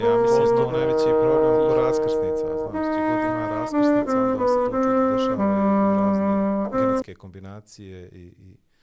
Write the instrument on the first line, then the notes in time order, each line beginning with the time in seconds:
bassoon
0.00 A#3
0.68 D#3
2.72 D#4
3.71 D4
4.05 C4
4.37 B3
4.70 C4
5.36 G3
6.70 C4